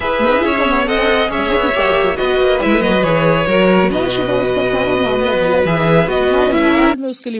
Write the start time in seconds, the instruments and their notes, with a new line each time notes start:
0.00 cello E4, viola G#4, violin B4 E5
0.22 cello D#4
0.44 cello C#4, violin C#5
0.85 cello C4, viola A4, violin D#5 F#5
1.28 cello C#4, viola G#4, violin C#5 E5
1.54 cello B3
1.74 cello A#3, viola G4
2.15 cello B3, viola F#4, violin B4 D#5
2.40 cello A#3
2.61 cello G#3, viola E4, violin E5
2.80 cello F#3, viola F#4, violin D#5
3.02 cello E3, viola G#4, violin C#5
3.46 cello F#3, viola F#4, violin A#4
3.91 cello B2, violin B4 D#5
5.20 cello B3
5.64 cello E3, viola G#4, violin E5
6.07 cello B3, viola F#4, violin D#5
6.50 cello C#4, viola E4, violin E5
6.74 violin A#4